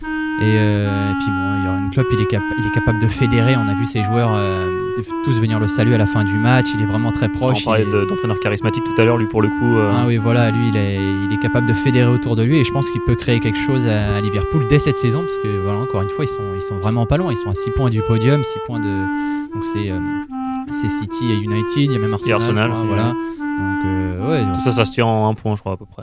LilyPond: \new Staff \with { instrumentName = "clarinet" } { \time 4/4 \tempo 4 = 77 dis'4 cis'4. fis'8 dis'4 | cis'4 b8 fis'4 e'8 d'4~ | d'2 fis'4 e'4 | d'4 cis'4 d'2 |
f'4 d'4 g'2~ | g'2 f'8 g'8 a'4 | d'4 e'8 d'8 c'8 d'8 e'8 f'8 | g'8 f'8 e'4 d'4 c'4 | }